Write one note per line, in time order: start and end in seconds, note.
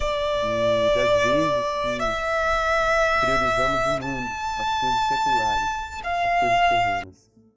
0.00 1.99 D5
1.99 3.99 E5
4.01 6.01 A5
6.03 7.03 F5